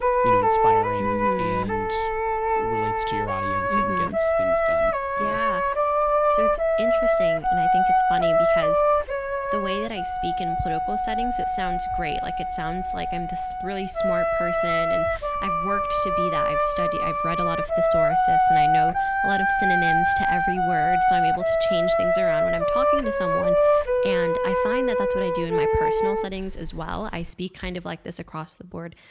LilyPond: \new Staff \with { instrumentName = "flute" } { \time 4/4 \tempo 4 = 73 b'8 a'8 b'4 a'2 | cis''4 e''4 cis''4 d''4 | e''4 fis''4 e''8 d''8 cis''4 | fis''1~ |
fis''4 e''4. d''4.~ | d''4. e''8 fis''4 g''4~ | g''4 fis''4 e''4. d''8 | cis''8 d''8 b'2 a'4 | }